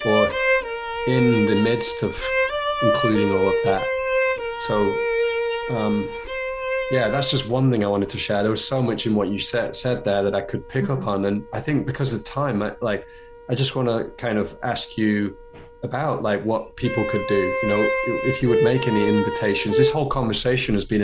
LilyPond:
\new Staff \with { instrumentName = "violin" } { \time 4/4 \tempo 4 = 96 d''8 c''8 ais'2~ ais'8 c''8 | d''4 ais'4 c''4 ais'4~ | ais'2 c''2 | ais'1~ |
ais'1~ | ais'1~ | ais'2. c''4~ | c''4. a'8 ais'4. a'8 | }